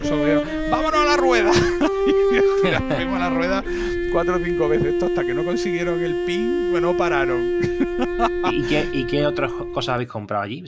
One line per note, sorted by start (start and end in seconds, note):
0.02 0.45 D4
0.45 0.91 D#4
0.93 1.82 F4
1.82 2.72 G4
2.72 3.63 C4
3.64 9.98 F4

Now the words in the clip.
Eso veo. ¡Vámonos a la rueda! y fuimos a la rueda cuatro o cinco veces esto hasta que no consiguieron el pin, bueno, pararon. ¿Y qué, ¿Y qué otras cosas habéis comprado allí?